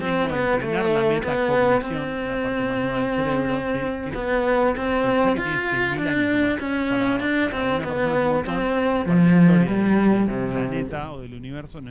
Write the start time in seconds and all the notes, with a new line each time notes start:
0.00 C4
0.29 B3
0.61 A3
1.23 B3
1.81 C4
4.14 B3
4.76 C4
5.37 F4
5.97 D4
6.59 C#4
7.20 D4
7.51 C4
7.83 B3
8.45 C4
9.05 F3
9.67 G3
10.27 C3